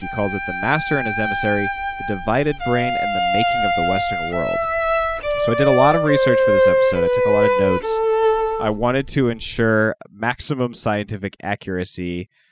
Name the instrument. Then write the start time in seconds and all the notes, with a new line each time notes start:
violin
0.00 G5
2.59 F5
4.32 E5
5.22 D5
6.07 C5
6.94 B4
7.81 A4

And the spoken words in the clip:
He calls it The Master and His Emissary, The Divided Brain and the Making of the Western World. So I did a lot of research for this episode. I took a lot of notes. I wanted to ensure maximum scientific accuracy,